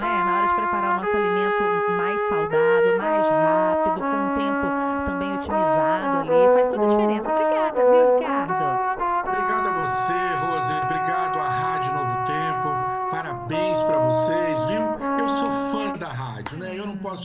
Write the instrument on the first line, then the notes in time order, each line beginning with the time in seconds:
trombone
0.01 F4
1.02 G#4
2.50 A#4
3.00 D#4
3.98 C#4
5.50 D#4
6.00 C#4
6.26 B3
6.74 G#3
7.25 D#4
7.73 B3
8.26 C#4
8.47 F#4
8.99 F4
9.25 F#4
13.26 F4
13.51 D#4
14.99 C#4